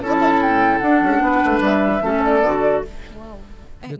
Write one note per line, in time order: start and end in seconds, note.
0.00 0.81 C#4
0.00 0.84 E4
0.00 1.22 A4
0.00 0.42 A5
0.42 0.78 G5
0.78 1.02 D4
0.78 1.58 F#5
0.85 2.02 D4
1.02 1.21 C#4
1.21 1.41 B3
1.21 2.03 B4
1.44 1.60 A3
1.60 2.00 G3
1.60 2.24 E5
2.01 2.41 A3
2.01 2.42 C#4
2.01 2.84 A4
2.24 2.84 D5
2.43 2.83 D3
2.43 2.85 F#4